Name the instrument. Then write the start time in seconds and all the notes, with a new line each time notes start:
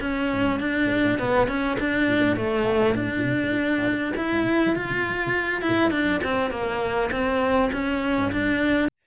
cello
0.00 C#4
0.59 D4
1.19 B3
1.47 C#4
1.79 D4
2.36 A3
2.94 D4
4.16 E4
4.75 F4
5.61 E4
5.91 D4
6.23 C4
6.50 A#3
7.11 C4
7.72 C#4
8.32 D4